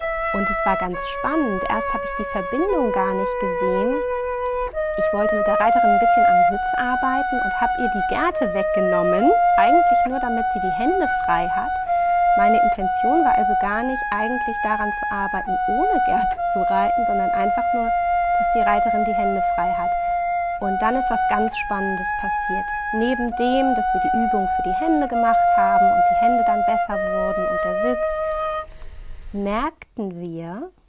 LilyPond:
\new Staff \with { instrumentName = "flute" } { \time 4/4 \tempo 4 = 67 e''4 cis''2 b'4~ | b'4~ b'16 dis''4 f''4 fis''8.~ | fis''4~ fis''16 dis''4 f''4 fis''8.~ | fis''4~ fis''16 f''4 fis''4 gis''8.~ |
gis''4~ gis''16 fis''4 f''4.~ f''16~ | f''2. fis''4 | gis''2 fis''2 | f''2 dis''2 | }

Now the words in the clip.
und es war ganz spannend. Erst habe ich die Verbindung gar nicht gesehen. Ich wollte mit der Reiterin ein bisschen am Sitz arbeiten und habe ihr die Gerte weggenommen, eigentlich nur damit sie die Hände frei hat. Meine Intention war also gar nicht eigentlich daran zu arbeiten, ohne Gerte zu reiten, sondern einfach nur, dass die Reiterin die Hände frei hat. Und dann ist was ganz Spannendes passiert. Neben dem, dass wir die Übung für die Hände gemacht haben und die Hände dann besser wurden und der Sitz, merkten wir,